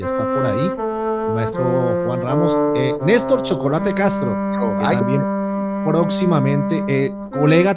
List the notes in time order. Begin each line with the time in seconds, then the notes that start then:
0.01 C4
0.77 A3
1.52 F3
2.26 D3
2.98 C3
3.77 G3
7.30 C4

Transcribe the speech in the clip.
ya está por ahí, el maestro Juan Ramos, eh, Néstor Chocolate Castro, oh, que ay, también próximamente, eh, colega